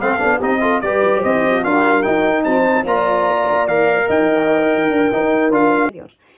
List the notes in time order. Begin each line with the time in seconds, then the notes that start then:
0.00 A3 C4 A4 F5
0.19 B3 D4
0.37 C4 D#4 G4 D#5
0.60 F4 A4
0.80 G3 G4 B4 D5
1.22 C4 C5 D#5
1.64 D4 F4 A#4 F5
2.02 D#4 G5
2.43 C4 C5 A5
2.84 A#3 F4 D5 A#5
3.67 A#4 F5
4.06 D#4 D#5 G5
4.90 D4 A#4
5.11 D#4
5.50 D4 F4 F5